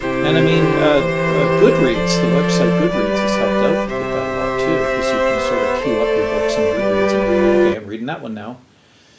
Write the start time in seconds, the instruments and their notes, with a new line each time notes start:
0.00 cello C3, viola E4, violin G4 C5
0.49 cello D3
0.95 cello E3, viola G4, violin C5
1.93 cello F3, viola A4, violin D5
2.90 cello G3, viola G4, violin B4
3.87 cello C3, violin C5 E5
4.86 cello C4
5.34 cello B3
5.79 cello A3, viola A4, violin D5
6.75 cello G3, viola G4, violin B4
7.26 viola F4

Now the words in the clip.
And I mean, uh, uh, Goodreads, the website Goodreads has helped out with that a lot too, because you can sort of queue up your books in Goodreads and then go, okay, I'm reading that one now.